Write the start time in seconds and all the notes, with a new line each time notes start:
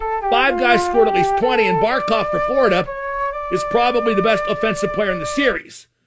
0.00 A4
0.21 G4
0.47 F4
0.93 G4
1.41 A4
1.90 D5
2.85 C#5
3.32 D5